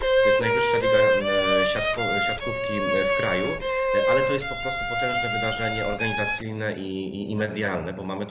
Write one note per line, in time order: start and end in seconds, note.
0.01 0.40 C5
0.40 0.80 A#4
0.80 1.20 C5
1.20 1.76 D5
1.76 1.96 D#5
1.97 2.37 F5
2.40 3.60 C#5
3.60 4.40 C5
4.41 5.99 F5
5.99 6.39 G#5